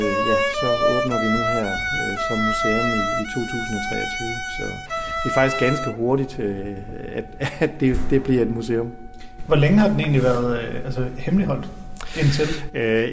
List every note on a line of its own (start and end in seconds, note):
0.00 0.53 C#5
0.53 1.07 D5
1.10 1.63 E5
1.63 2.16 F#5
2.16 3.24 E5
3.24 4.86 F#5
4.89 5.94 E5
5.94 12.97 F#5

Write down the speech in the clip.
øh, ja, så åbner vi nu her øh, som museum i, i 2023. Så det er faktisk ganske hurtigt, øh, at, at det, det bliver et museum. Hvor længe har den egentlig været øh, altså, hemmeligholdt? Indtil? Øh,